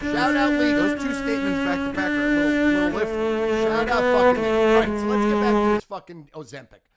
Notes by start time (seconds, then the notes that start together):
0.01 D4
0.97 C#4
1.95 D4
2.91 A3
3.89 B3
4.35 A3
4.84 G#3